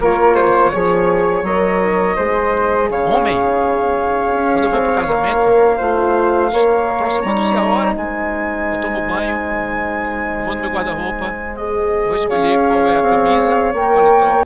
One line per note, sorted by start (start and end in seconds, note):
0.00 0.70 A#3
0.00 0.72 F4
0.00 0.34 A#4
0.00 1.45 C#5
0.34 0.70 C5
0.71 1.42 F3
0.71 1.45 G#4
0.71 2.16 C#5
1.42 2.15 F#3
1.42 2.17 A#4
1.42 2.90 D#5
2.16 2.89 G#3
2.16 5.06 G#4
2.16 2.88 C5
2.89 4.33 C#3
2.89 5.77 C#5
2.89 7.21 F5
4.33 4.69 C#4
4.71 5.07 C4
5.06 5.79 A#3
5.06 5.79 A#4
5.77 6.52 A3
5.77 6.51 F4
5.77 6.49 C5
6.52 7.24 A#3
6.52 7.23 A#4
6.52 7.95 C#5
7.21 7.96 G3
7.21 11.57 D#4
7.21 7.93 A#5
7.95 12.29 G#3
7.95 12.28 C5
7.95 11.56 G#5
11.56 13.74 G#4
11.56 12.28 D#5
12.28 13.01 C#4
12.28 14.43 C#5
12.28 13.73 F5
13.01 13.73 C4
13.73 14.43 A#3
13.73 14.43 A#4
13.73 14.43 G5